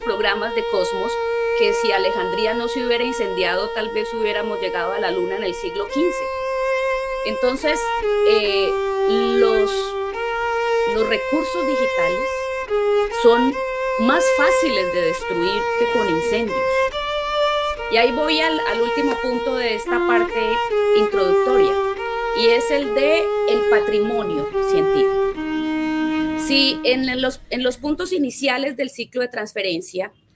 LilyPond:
\new Staff \with { instrumentName = "violin" } { \time 4/4 \tempo 4 = 71 ais'1~ | ais'2. c''4~ | c''4 ais'8 gis'8 g'2 | ais'4 c''2 gis'8 ais'8 |
c''2 ais'4. c''8 | d''4 ais'2~ ais'8 f'8 | ais'8 gis'8 g'4 ais'4 gis'4~ | gis'4 g'4 dis'2 | }